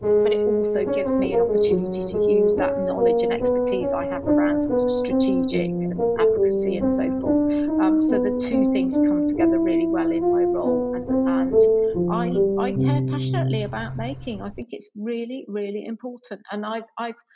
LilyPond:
\new Staff \with { instrumentName = "tuba" } { \time 4/4 \tempo 4 = 141 gis2 cis'8 c'8 ais8 gis8 | fis4 gis4 cis'4 ais4 | b4 cis'4 d'4 b4 | c'4 f4 ais8 a8 g4 |
c'4 d'4 dis'4 b4 | c'4 d'4 e'2 | f'4 b4 c'4 a4 | f4 g4 c2 | }